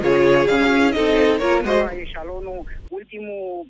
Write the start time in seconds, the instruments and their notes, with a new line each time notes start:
0.00 cello C#3, viola F4, violin G#4 C#5
0.47 viola C#4, cello C#4, violin F5
0.91 cello C4, viola D#4, violin A4 D#5
1.38 cello A#3, viola F4, violin A#4 C#5
1.63 cello G#3, viola F#4, violin C5 D#5